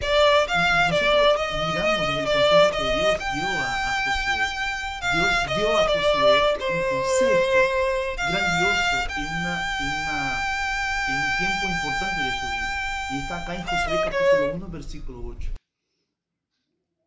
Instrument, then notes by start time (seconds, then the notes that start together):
violin
0.01 D5
0.47 F5
0.91 D5
1.36 D#5
2.25 D5
2.72 D#5
3.19 G5
5.01 F5
5.47 D#5
5.87 D5
6.60 C5
8.17 F5
9.08 G5
13.66 F5
13.87 D#5
14.11 C#5